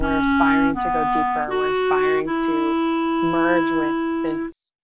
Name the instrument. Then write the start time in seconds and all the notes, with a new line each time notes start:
clarinet
0.01 C#4
0.74 B3
1.48 F#4
2.24 E4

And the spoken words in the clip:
we're aspiring to go deeper we're aspiring to merge with this